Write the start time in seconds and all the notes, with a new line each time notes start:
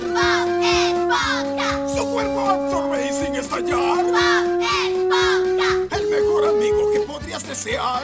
0.00 F4
1.18 C#4
3.53 F4
4.70 F#4
5.91 G#4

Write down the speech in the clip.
Bob Esponja, Su cuerpo absorbe y sin estallar. Bob El mejor amigo que podrías desear.